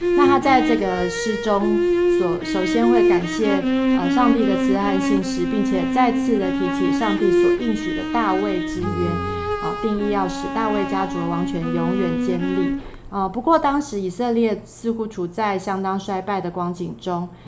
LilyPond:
\new Staff \with { instrumentName = "viola" } { \time 4/4 \tempo 4 = 150 f'4 dis'4 ais'2 | f'2 dis'4 f'4 | dis'8 cis'8 c'4 cis'4 c'4 | cis'4 c'2. |
cis'4. dis'8 f'4 dis'4~ | dis'2 gis'2~ | gis'4 cis'2.~ | cis'4 b2 cis'4 | }